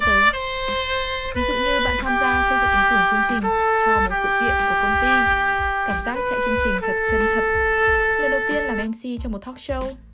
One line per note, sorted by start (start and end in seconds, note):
0.00 0.33 D5
0.33 1.35 C5
1.35 2.03 B4
2.05 3.41 G4
3.42 4.09 A4
4.09 6.14 G4
6.14 6.81 B4
6.81 8.85 A4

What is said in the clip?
giờ? Ví dụ như bạn tham gia xây dựng ý tưởng chương trình cho một sự kiện của công ty. cảm giác chạy chương trình thật chân thật, lần đầu tiên làm MC cho một talk show,